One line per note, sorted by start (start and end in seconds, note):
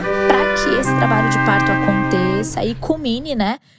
0.00 0.84 G3
0.00 0.41 G4
0.00 0.84 B4
0.00 0.84 D5
0.42 0.83 F4
0.83 2.48 C3
0.83 2.48 D#4
0.83 2.48 G4
0.83 2.48 C5